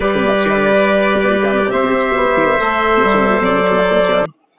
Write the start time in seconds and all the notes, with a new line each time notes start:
0.00 G3 G4 B4 D5
1.70 C4 C5 E5
2.15 B3
2.57 A3 A4
3.02 G3
3.41 F#3 D5